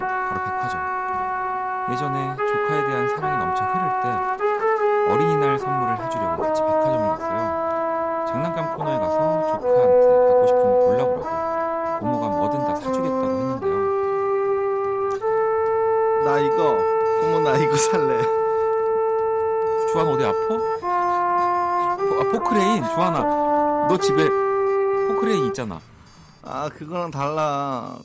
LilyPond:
\new Staff \with { instrumentName = "trombone" } { \time 4/4 \tempo 4 = 75 fis'2. gis'4 | fis'4. gis'16 a'16 gis'4 fis'8 e'8 | dis'4 e'2 dis'4 | b2 e'4 d'4 |
c'4 g'2 a'4~ | a'1~ | a'2 f'4. g'8 | f'8 e'8 d'4 g'2 | }